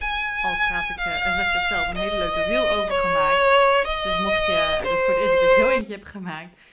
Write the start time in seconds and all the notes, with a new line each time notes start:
0.00 G#5
0.97 F5
1.95 D#5
2.90 C#5
3.84 D#5
4.84 C5